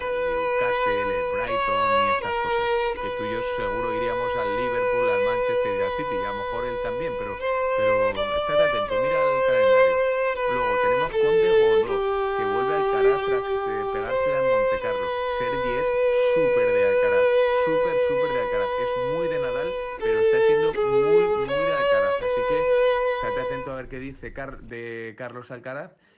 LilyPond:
\new Staff \with { instrumentName = "violin" } { \time 4/4 \tempo 4 = 81 b'2 cis''4 ais'4 | b'1~ | b'2 c''4 d''4 | c''2 b'4 a'4 |
g'2. c''4 | b'1~ | b'2. a'4 | gis'4 cis''4 b'2 | }